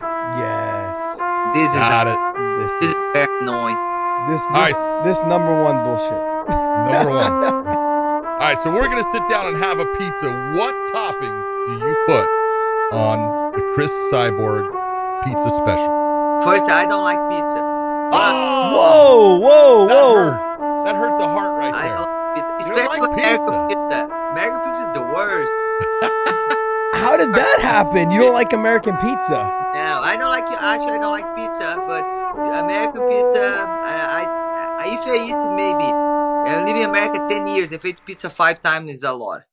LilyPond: \new Staff \with { instrumentName = "trombone" } { \time 4/4 \tempo 4 = 51 e'4 f'4 g'4 f'4 | dis'4. d'8 c'8 d'8 e'8 f'8 | g'2 a'4 d'8 g'8~ | g'8 fis'8 d'2~ d'8 c'8 |
d'8 e'4 d'4 e'4 d'8~ | d'8 e'4 a'2 d'8 | e'8 fis'4 e'8 d'8 e'8 fis'8 d'8 | b8 e'4. d'2 | }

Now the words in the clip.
Yes. This Got is it. This, this is, is very annoying. This this right. this number one bullshit. Number one. All right, so we're gonna sit down and have a pizza. What toppings do you put on the Cris Cyborg pizza special? First, I don't like pizza. Oh, Whoa, whoa, that whoa. Hurt. That hurt the heart right I there. don't like pizza. You don't like Especially American pizza? pizza. American pizza is the worst. How did that happen? You don't like American pizza? No, I don't like. You. Actually, I don't like pizza, but American pizza. I, I, I if I eat maybe. I live in America ten years. If I eat pizza five times, is a lot.